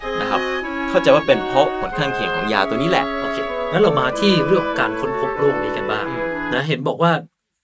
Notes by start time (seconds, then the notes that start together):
0.00 C4 G#4 D#5 G#5
0.30 F#4
0.62 C#4 E4 C#5
1.25 D#4 F#4 F#5
1.90 G#3 G#4 C5
2.51 C#4 C#5 E5
3.46 B3
3.79 A3 A4 D5
4.10 G#3 E4 B4
4.71 A3 C#5
5.04 F#4 A4
5.23 G4
5.33 D3 F#4 B4
5.99 E3 E4 G#4
6.30 D4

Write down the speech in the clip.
นะครับเข้าใจว่าเป็นเพราะผลข้างเคียงของยาตัวนี้แหละโอเคงั้นเรามาที่เรื่องของการค้นพบโรคนี้กันบ้างอืมนะเห็นบอกว่า